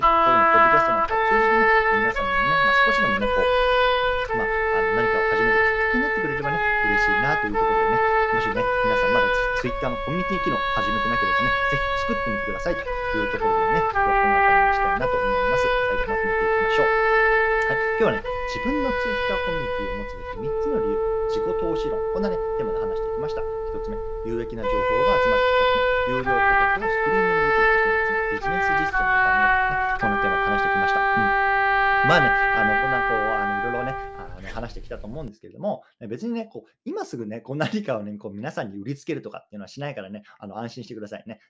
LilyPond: \new Staff \with { instrumentName = "oboe" } { \time 4/4 \tempo 4 = 56 e'4 a'4 cis''4 b'4 | a'2 gis'4 a'4 | b'4 cis''2. | b'8 a'8 g'4 b'4 a'4~ |
a'4 b'2 a'4~ | a'2. b'4~ | b'8 g'8 a'4. g'8 fis'4 | g'1 | }